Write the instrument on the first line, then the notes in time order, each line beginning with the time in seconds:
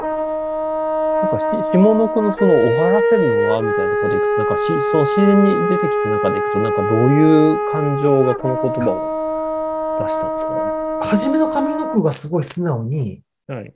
trombone
0.00 D#4
2.37 A#4
3.58 G#4
8.38 D#4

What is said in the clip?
なんかし、下の句のその終わらせるのはみたいなところでいくと、なんかし、その自然に出てきた中でいくと、なんかどういう感情がこの言葉を出したんですかね？初めの上の句がすごい素直に、はい。